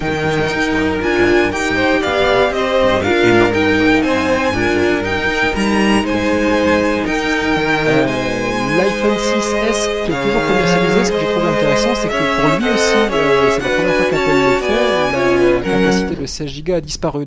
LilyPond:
<<
  \new Staff \with { instrumentName = "violin" } { \time 4/4 \tempo 4 = 119 g''2 gis''4 g''4 | f''4 dis''4 f''4 g''4 | gis''2 g''4 ais''4 | gis''2 g''2 |
gis''2 dis''2 | f''2 dis''2 | e''4 fis''4 e''4 fis''8 gis''8 | a''4 gis''2 fis''4 | }
  \new Staff \with { instrumentName = "violin" } { \time 4/4 ais'2.~ ais'8 c''8 | d''4 c''4 ais'2 | c''4 ais'2. | c''2 ais'2 |
c''1 | cis''2 c''2 | cis''4 dis''4 cis''4 b'4 | cis''4 d''4 cis''8 b'8 ais'4 | }
  \new Staff \with { instrumentName = "viola" } { \time 4/4 dis'2 f'4 g'4~ | g'2 f'4 dis'4~ | dis'4 f'4 dis'2~ | dis'1~ |
dis'2 gis'2~ | gis'1~ | gis'4 a'4 gis'4 fis'4~ | fis'2 f'4 cis'4 | }
  \new Staff \with { instrumentName = "cello" } { \time 4/4 dis4 dis'4 d'4 dis'4 | b4 c'4 d'4 dis'4 | c'4 d'4 dis'4 g4 | gis2 dis'4 dis4 |
gis1 | cis8 dis8 f8 fis8 gis2 | cis'4 c'4 cis'4 d'4 | cis'4 b4 cis'4 fis4 | }
>>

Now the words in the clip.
quel que soit, ça soit un 4, un 5, etc., vous aurez énormément de mal à, à tourner de la vidéo dessus parce qu'il n'y a plus de place une fois qu'on a installé le système. Euh, L'iPhone 6S qui est toujours commercialisé, ce que j'ai trouvé intéressant, c'est que pour lui aussi, euh, et c'est la première fois qu'Apple le fait, la capacité de 16 Go a disparu.